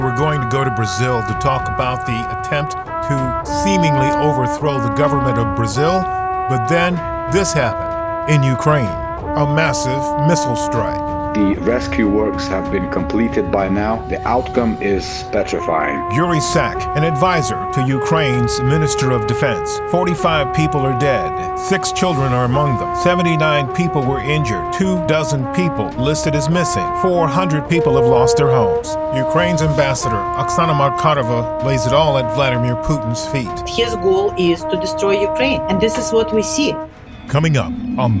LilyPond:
\new Staff \with { instrumentName = "trombone" } { \time 4/4 \tempo 4 = 52 fis'2~ fis'8 e'8 d'4 | cis'4 fis'4 e'2 | d'2 cis'2 | fis'4. f'4 fis'4 gis'8~ |
gis'4. fis'2 f'8~ | f'8 fis'8 f'8 dis'8 cis'8 dis'8 f'8 cis'8 | ais4 dis'4 f'4 dis'4~ | dis'4 f'4 dis'2 | }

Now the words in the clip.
were going to go to Brazil to talk about the attempt to seemingly overthrow the government of Brazil, but then this happened in Ukraine a massive missile strike. The rescue works have been completed by now. The outcome is petrifying. Yuri Sak, an advisor to Ukraine's Minister of Defense. 45 people are dead. Six children are among them. 79 people were injured. Two dozen people listed as missing. 400 people have lost their homes. Ukraine's ambassador, Oksana Markarova, lays it all at Vladimir Putin's feet. His goal is to destroy Ukraine, and this is what we see. Coming up on